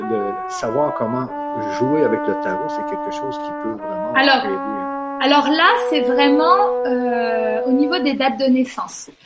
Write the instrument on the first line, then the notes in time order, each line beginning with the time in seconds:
trombone
0.00 F#4
0.64 E4
1.27 D4
3.78 D#4
4.39 C#4
5.64 B3